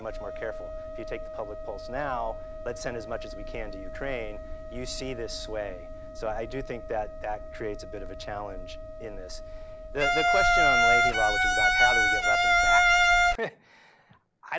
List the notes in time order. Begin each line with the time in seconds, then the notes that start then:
0.00 D#5
10.00 F5
11.13 F#5
12.22 F5